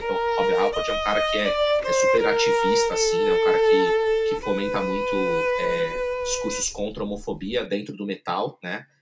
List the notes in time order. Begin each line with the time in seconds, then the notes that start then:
0.00 A#4
0.72 D#5
1.44 D5
1.83 C5
2.19 A#4
2.91 A4
4.41 B4